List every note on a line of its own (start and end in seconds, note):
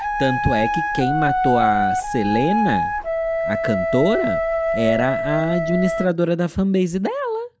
0.00 0.99 G#5
0.99 2.01 F#5
2.01 3.03 G#5
3.04 6.05 E5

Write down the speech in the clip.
Tanto é que quem matou a Selena a cantora era a administradora da fanbase dela.